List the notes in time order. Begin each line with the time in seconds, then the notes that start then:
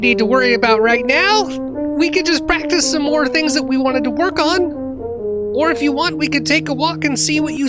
0.00 G3
0.65 A3
0.88 B3
1.29 C4
1.74 D4
2.15 D#4
2.59 D4
2.81 C4
3.04 B3
3.44 C4
3.90 D4
4.30 D#4
4.53 D4
4.73 C4
4.99 A#3
5.18 G#3
5.62 A#3
6.02 D#3
7.35 D#4